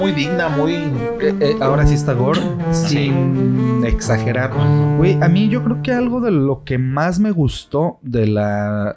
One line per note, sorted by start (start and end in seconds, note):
0.00 0.23 D4
0.23 0.47 B3
0.48 0.69 C#4
0.69 0.93 D4
0.96 1.18 A#3
1.18 1.41 G3
1.41 1.65 A3
1.68 2.14 D3
2.14 2.38 G3
2.38 2.60 F3
2.60 3.08 E3
3.10 3.34 F3
3.34 3.57 G3
3.57 4.04 A3
4.05 4.52 A2
4.53 5.95 D3